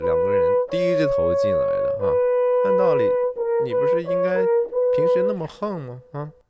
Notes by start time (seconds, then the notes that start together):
0.00 B4
0.68 C#5
1.99 B4
3.36 A#4
3.70 B4
4.04 C#5
4.35 A#4
4.72 B4